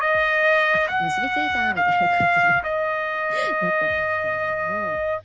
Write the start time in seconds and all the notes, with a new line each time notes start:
0.00 D#5
0.87 F#5
1.76 F5
2.63 D#5